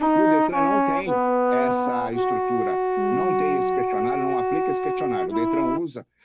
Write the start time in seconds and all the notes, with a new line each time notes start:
0.00 D#4
0.49 C#4
1.04 B3
2.11 F#4
5.27 E4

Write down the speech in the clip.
E o Detran não tem essa estrutura, não tem esse questionário, não aplica esse questionário. O Detran usa